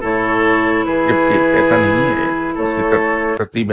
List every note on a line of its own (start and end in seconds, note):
0.00 0.86 A2
0.00 3.37 E4
0.00 0.85 A4
0.00 0.85 C#5
0.85 2.55 E3
0.85 2.54 G#4
0.85 2.54 B4
2.54 3.37 A3
2.54 3.37 A4
2.54 3.37 C#5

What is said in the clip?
میں۔ جبکہ ایسا نہیں ہے، اس کی ترتیب